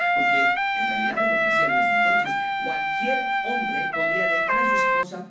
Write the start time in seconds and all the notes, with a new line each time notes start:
0.00 F5
0.56 G5
1.16 E5
1.68 F5
2.25 G5
3.93 E5
4.49 C5